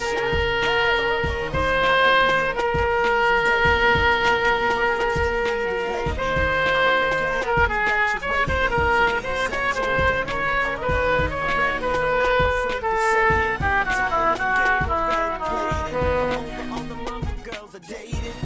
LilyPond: \new Staff \with { instrumentName = "oboe" } { \time 4/4 \tempo 4 = 117 ais'2. c''4~ | c''4 ais'2.~ | ais'1 | c''2~ c''8 ais'8 gis'4 |
cis''8 c''8 ais'4 c''8 cis''8 c''4 | cis''4 b'4 cis''4 b'4~ | b'4 a'4. g'8 fis'8 e'8 | fis'4 e'4 dis'4 b4 | }